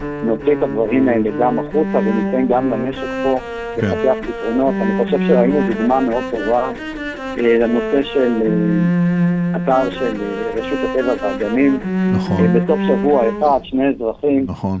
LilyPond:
\new Staff \with { instrumentName = "cello" } { \time 4/4 \tempo 4 = 142 d4 cis4 a,4 d4 | g2 c4 c'4 | ais4 a4 ais4 g4 | fis4 g8 a8 ais8 c'8 d'8 ais8 |
dis'8 d'8 c'8 ais8 a4 ais4 | f2. cis'8 c'8 | ais4 c'4 cis'8 c'8 ais8 gis8 | fis4 f4 g4 gis4 | }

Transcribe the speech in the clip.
נוציא את הדברים האלה גם החוצה וניתן גם למשק פה כן. לפתח פתרונות. אני חושב שראינו דוגמה מאוד טובה אה, לנושא של... אה, אתר של אה, רשות הטבע והגנים. נכון. אה, בסוף שבוע אחד, שני אזרחים נכון.